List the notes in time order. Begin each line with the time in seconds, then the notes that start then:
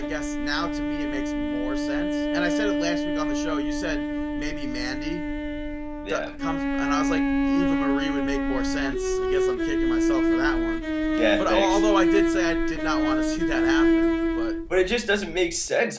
0.00 D4
6.38 C#4
8.93 F#4
9.57 E4
10.81 D#4
11.47 E4
12.76 D#4
13.38 E4